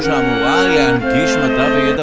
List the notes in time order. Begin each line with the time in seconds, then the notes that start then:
0.00 A#3 C#4 A#4 F#5
0.99 A3 C4 C5 F5
1.48 D#5